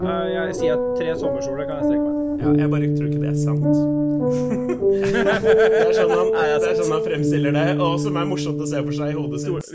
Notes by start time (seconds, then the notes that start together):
0.00 F#3
0.58 B3
1.21 C#4
1.79 D4
2.41 D3
3.61 D4
4.19 B3
4.79 G3
5.41 A3
7.17 D3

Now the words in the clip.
jeg, sier jeg tre sommersoler kan jeg strekke meg til. Ja, jeg bare tror ikke det er sant. Det, er sånn han, Nei, det er det sånn han fremstiller det, og som er morsomt å se for seg i hodet Stol- sitt.